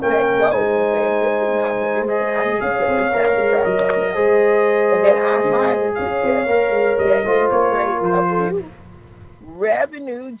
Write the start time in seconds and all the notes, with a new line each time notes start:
0.00 A#3 C#4 A#4 G5
0.51 G#3 D#4 C5 G#5
2.07 G#4 D#5
2.60 C#4 C#5 F5
2.87 C4
3.12 A#3 A#4
3.36 G#3
3.63 F#3 D#5
4.13 G#3 G#4 C5
5.94 C#4 C#5 F5
6.23 C4
6.45 A#3 A#4
6.70 G#3
6.98 G3 D#5
7.25 A3 F4 C5
7.50 A#3 C#5
7.78 A#4
8.01 F3 C5
8.28 A4